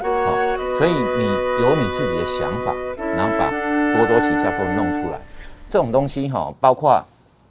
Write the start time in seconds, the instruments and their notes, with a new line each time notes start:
0.00 bassoon A#3, clarinet F#4, oboe C#5, flute F#5
0.56 bassoon B3, oboe B4, flute D#5
2.96 bassoon C#4, clarinet E4, oboe A4, flute E5
3.49 bassoon D4, clarinet D4, flute F#5